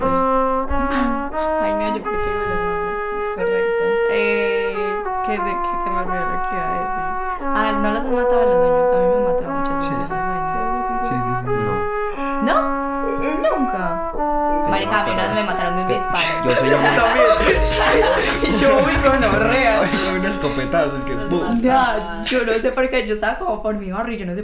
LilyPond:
\new Staff \with { instrumentName = "trombone" } { \time 4/4 \tempo 4 = 89 c'4 cis'4 dis'4 gis'4~ | gis'4 ais'2 gis'8 fis'8 | f'4 fis'2 cis'4 | b2 cis'4 fis'4~ |
fis'4 gis'4 cis'2 | fis'8 e'8 d'4 e'4 fis'4 | e'2 dis'4 cis'4~ | cis'1 | }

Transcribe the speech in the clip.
nuevos. Ay, mira, yo quedo los nombres. Es correcto. Eh, que, de, que se me olvidó lo que iba a decir. Ah, no los has matado en los sueños. A mí me han matado muchas veces Sí. en los sueños. Sí, sí, sí. sí. No. ¿No? Nunca. Marica, a mí una vez me mataron de un disparo. Yo soy muy... Y yo, uy, gonorrea. Con un escopetazo, es que. ¡pum! Ya, yo no sé por qué, yo estaba como por mi barrio, yo no sé